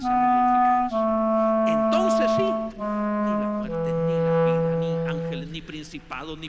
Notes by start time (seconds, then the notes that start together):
0.00 B3
0.89 A3
2.75 G#3
3.64 E3